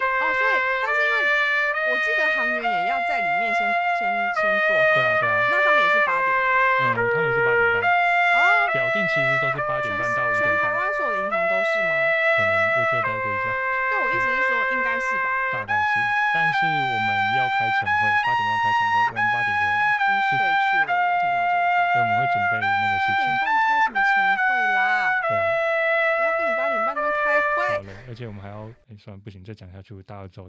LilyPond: \new Staff \with { instrumentName = "trumpet" } { \time 4/4 \tempo 4 = 69 c''4 d''4 dis''4 f''4~ | f''4 dis''4 d''4 c''4 | ais'4 f''4 e''4 d''4~ | d''4 e''2 c''4~ |
c''2 gis''4 g''4~ | g''8 gis''8 ais''4 gis''4 g''4 | f''2 g''4 a''8 g''8 | fis''4 e''2 d''4 | }